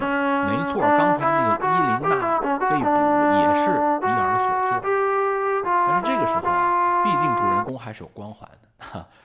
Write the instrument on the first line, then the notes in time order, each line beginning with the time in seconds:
trombone
0.00 C#4
0.81 D4
1.20 E4
1.60 F#4
2.03 G4
2.21 E4
2.43 C#4
2.60 F#4
2.83 D4
4.01 F#4
4.83 G4
5.64 F4
6.03 E4
6.44 F4